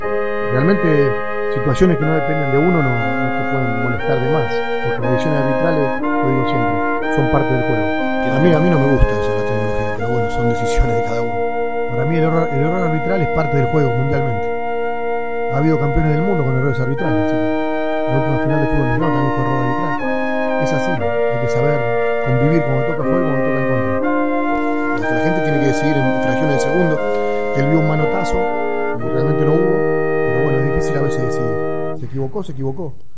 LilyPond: <<
  \new Staff \with { instrumentName = "trumpet" } { \time 4/4 \tempo 4 = 60 dis''2 f''2 | g''4 gis''4 f''4 g''4~ | g''4 gis''4 f''2~ | f''1~ |
f''4 g''4. gis''8 ais''4 | gis''8 g''8 f''2 dis''4 | f''4 g''2 f''4~ | f''4 dis''2. | }
  \new Staff \with { instrumentName = "horn" } { \time 4/4 c''2 cis''2~ | cis''4 c''4 ais'2 | c''2 ais'2~ | ais'1~ |
ais'1 | c''4 d''2 c''4~ | c''8 ais'4. c''2 | ais'8 gis'8 g'2. | }
  \new Staff \with { instrumentName = "trombone" } { \time 4/4 gis'1 | ais'4 dis'4 f'4 dis'4~ | dis'2 d'2~ | d'1~ |
d'4 dis'2 f'4 | dis'4 ais'2 g'4 | f'4 dis'2. | d'4 ais2. | }
  \new Staff \with { instrumentName = "tuba" } { \time 4/4 gis2 cis'4 c'4 | ais4 c'4 d'4 dis'4 | c'4 gis4 ais2~ | ais1~ |
ais4 dis'2 d'4 | c'4 ais2 c'4 | d'4 dis'8 d'8 c'8 ais8 gis4 | ais4 dis2. | }
>>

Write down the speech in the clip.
realmente situaciones que no dependen de uno no, no te pueden molestar de más, porque las decisiones arbitrales, lo digo siempre, son parte del juego. A mí, a mí no me gusta eso, la tecnología, pero bueno, son decisiones de cada uno. Para mí el error, el error arbitral es parte del juego mundialmente ha habido campeones del mundo con errores arbitrales, así que la última final de fútbol mexicano también fue error arbitral. Es así, hay que saber convivir cuando toca a favor y cuando toca en contra. La, la gente tiene que decidir en, fracciones de segundo. Él vio un manotazo y realmente no hubo, pero bueno, es difícil a veces decidir. Se equivocó, se equivocó.